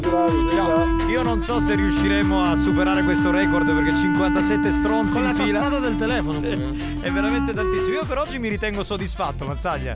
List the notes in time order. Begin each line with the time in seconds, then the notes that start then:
0.00 E4
1.49 D4
7.04 C#4
7.54 F#4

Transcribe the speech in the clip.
Ciao. ciao. Io non so se riusciremo a superare questo record perché 57 stronzi Con in la fila. tastata del telefono. Sì, pure. è veramente tantissimo. Io per oggi mi ritengo soddisfatto, Mazzaglia.